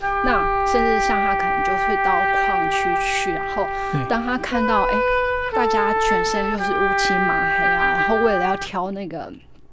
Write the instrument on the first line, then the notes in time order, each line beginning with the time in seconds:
oboe
0.00 G4
4.51 B4
5.52 A4
6.58 G4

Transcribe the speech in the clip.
那甚至像他可能就会到矿区去，然后当他看到哎、大家全身就是乌漆麻黑啊，然后为了要挑那个。